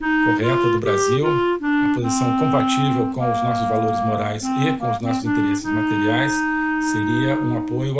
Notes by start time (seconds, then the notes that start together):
0.00 D#4
0.41 F4
0.82 G4
1.20 F4
1.59 D4
2.00 C4
3.17 A#3
4.40 C4
4.78 A#3
5.01 C4
5.22 D4
5.61 D#4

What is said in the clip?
correta do Brasil, a posição compatível com os nossos valores morais e com os nossos interesses materiais, seria um apoio